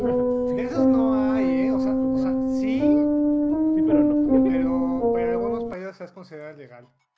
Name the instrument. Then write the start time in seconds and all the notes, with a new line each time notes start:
tuba
0.00 B3
0.75 C4
2.79 D4
3.51 D#4
3.89 D4
4.28 C4
5.00 A#3